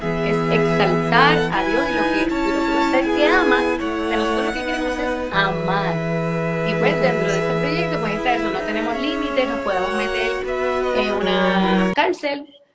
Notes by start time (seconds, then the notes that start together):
0.00 E3 B3 G#4 E5
1.13 A4 F#5
1.51 E4 B4 G#5
1.90 D#4
2.29 C#4 C#5 A5
3.01 B3 G#4 G#5
3.78 A3 C#5 F#5
4.53 B3 D#4 B4
5.32 E3 G#4 E5
8.15 E4
8.58 D#4
8.91 C#4 C#5
9.65 A#3 F#4 F#5
10.44 B3 B4 E5
10.82 D#5
11.21 F#3 A#4 C#5
11.60 E4 B4
11.76 C#5